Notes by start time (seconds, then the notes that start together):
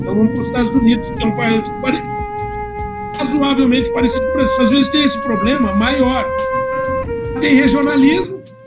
0.00 A#4
1.16 G#4
3.54 A#4
4.12 C5
4.70 C#5
5.87 C5
7.06 A#4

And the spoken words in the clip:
Então vamos para os Estados Unidos, que é um país razoavelmente parecido com o Brasil. Os Unidos tem esse problema maior. Tem regionalismo,